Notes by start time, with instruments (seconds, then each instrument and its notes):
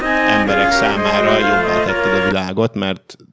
0.00 cello C4 D#4, trumpet D#5, clarinet G#5
0.47 cello C#4 F4, trumpet G#4, clarinet F5
0.70 cello G4, trumpet A#4
0.93 cello G#3 G#4, trumpet C5, clarinet D#5
1.16 cello F#4
1.40 cello A3 F4, clarinet F5
1.63 clarinet D#5
1.88 cello A#3, trumpet A#4, clarinet C#5